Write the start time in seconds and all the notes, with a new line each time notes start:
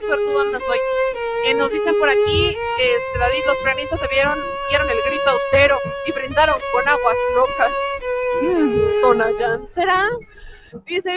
0.00 G#4
0.59 C5
1.14 A#4
1.70 G#4
2.54 A#4
2.84 C5
3.95 C#5
6.30 D#5
6.60 C#5
6.87 B4
7.44 C#5
8.01 B4
8.53 G#4